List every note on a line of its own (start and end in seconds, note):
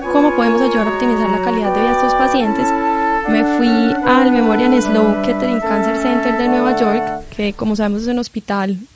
0.00 0.40 B3
0.00 0.81 F4
0.00 1.60 C#5
0.00 0.81 G#5
0.40 0.80 A#3
0.81 1.21 G#3
0.81 2.41 F#4
0.81 1.62 A#5
1.23 1.62 F#3
1.62 2.40 B3
1.62 2.38 D5
1.62 2.42 G5
2.38 3.20 C#4
2.38 3.22 E4
2.38 3.98 A4
2.38 3.22 A5
3.22 5.62 D4
3.22 3.63 D4
3.22 4.82 F#5
3.63 4.00 C#4
4.00 4.41 B3
4.00 5.60 B4
4.41 4.81 A3
4.82 5.61 G3
4.82 6.42 E5
5.60 6.41 A3
5.60 6.42 C#4
5.60 7.20 A4
6.41 7.21 D3
6.41 7.22 A3
6.41 7.23 F#5